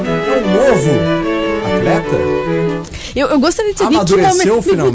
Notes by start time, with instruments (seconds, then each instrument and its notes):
0.00 cello E3, viola B3, violin G#4 E5
0.22 cello A3, viola C#4
0.42 cello B3, viola D4, violin F#4 D5
0.61 viola F#4, violin A4 C#5
0.81 cello E3, viola E4, violin D5
1.05 violin B4
1.21 cello A3, violin A4 C#5
1.46 cello G#3
1.62 cello F#3, viola D4, violin D5
1.83 cello E3, viola E4, violin C#5
2.03 cello D3, viola F#4, violin B4
2.43 cello E3, viola E4, violin G#4
2.65 viola D4